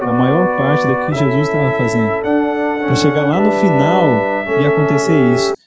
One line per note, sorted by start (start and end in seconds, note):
0.00 1.11 B3
0.00 1.11 F#4
0.00 1.13 B4
0.00 1.11 D5
1.11 2.23 C#4
1.11 2.23 E4
1.11 3.33 A4
1.11 2.22 E5
2.23 2.78 D4
2.23 3.34 D4
2.23 3.32 F#5
2.79 3.34 C#4
3.32 4.45 G3
3.32 4.45 D4
3.32 4.44 B4
3.32 5.54 E5
4.45 5.55 A3
4.45 5.55 C#4
4.45 5.02 A4
5.02 5.55 G4